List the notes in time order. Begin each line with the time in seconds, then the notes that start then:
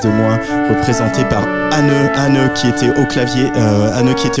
0.00 C#4 E4 A4 E5
0.45 D4 F#5
0.86 A3 C#4 E5
1.10 G3
1.33 F#3 D4 D5
1.76 A3 E5
1.99 C#4
2.21 D3 D4 F#5
3.50 D4
3.95 A#3 C#4 C#5